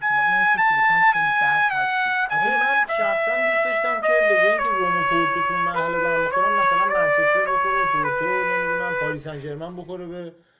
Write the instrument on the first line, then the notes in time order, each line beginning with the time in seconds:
trumpet
0.00 G#5
0.57 A5
1.13 G#5
1.70 F#5
2.29 G#5
2.88 E5
4.02 D#5
4.58 C#5
5.74 B4
6.31 C#5
6.88 D5
7.46 C#5
8.03 B4